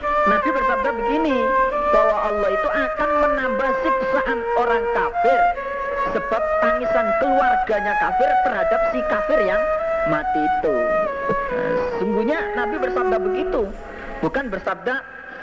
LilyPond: \new Staff \with { instrumentName = "flute" } { \time 4/4 \tempo 4 = 141 d''4 c''4 ais'4 c''4 | d''4 dis''2 d''4 | c''2 ais'2 | f''4 cis''2 dis''4 |
e''4 fis''4 gis''4 fis''4 | e''4 dis''2 e''4 | fis''4 dis''4 cis''4 b'4 | ais'4 gis'4 fis'2 | }